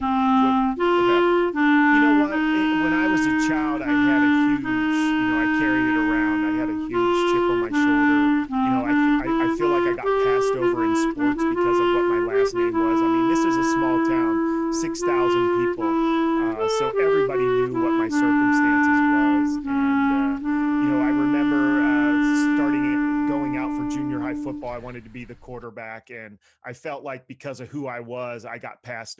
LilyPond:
\new Staff \with { instrumentName = "clarinet" } { \time 4/4 \tempo 4 = 78 c'4 f'4 d'4 dis'4~ | dis'4 d'4 dis'2~ | dis'4 f'4 d'4 c'8 d'8 | e'8 f'8 g'8. f'16 e'8 d'16 e'16 f'4 |
g'16 f'16 e'2. f'8~ | f'8 e'4 a'8 g'8 fis'8 e'8 d'8~ | d'4. cis'4 d'4.~ | d'1 | }